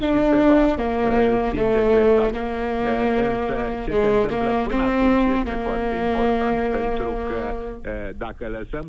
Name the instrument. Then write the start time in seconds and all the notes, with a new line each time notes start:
viola
0.00 D4
0.78 A#3
1.56 A3
2.33 A#3
3.90 G#3
4.30 A#3
4.71 C4
5.45 A#3